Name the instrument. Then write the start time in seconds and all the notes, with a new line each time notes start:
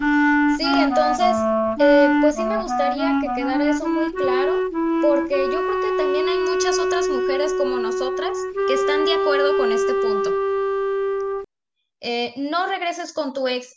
clarinet
0.00 D4
0.60 C#4
0.89 B3
1.18 A3
1.76 D4
2.34 A3
2.66 B3
2.95 C#4
3.24 B3
3.38 C#4
3.51 D4
3.81 E4
4.12 F#4
4.70 E4
5.29 F#4
8.54 G4